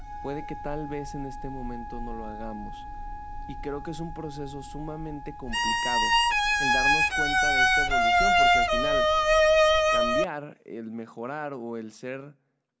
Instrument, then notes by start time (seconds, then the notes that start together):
violin
0.00 G#5
5.53 A#5
6.31 G#5
7.10 F#5
7.90 F5
8.67 D#5